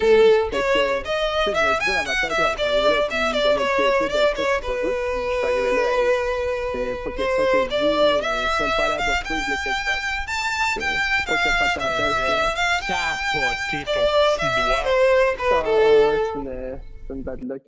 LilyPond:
\new Staff \with { instrumentName = "violin" } { \time 4/4 \tempo 4 = 117 a'4 cis''4 dis''4 e''8 gis''8 | fis''8 e''8 d''4 e''8 d''8 cis''4 | d''8 cis''8 b'2.~ | b'2 c''4 d''4 |
e''4. f''8 g''2 | a''4 g''4 f''4 e''4~ | e''8 f''8 g''2 d''4 | e''4 c''4 b'8 a'4. | }